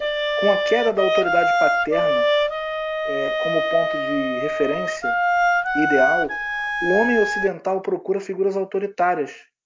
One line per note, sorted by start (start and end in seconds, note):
0.00 0.93 D5
0.95 1.24 D#5
1.24 1.86 F5
1.90 2.49 D5
2.49 4.99 D#5
5.01 5.63 F5
5.63 6.26 F#5
6.28 7.48 G#5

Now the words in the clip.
com a queda da autoridade paterna é, como ponto de referência ideal, o homem ocidental procura figuras autoritárias